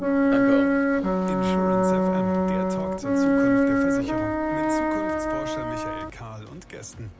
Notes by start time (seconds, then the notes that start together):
0.00 C#4
1.02 F#3
3.01 C#4
4.07 D#4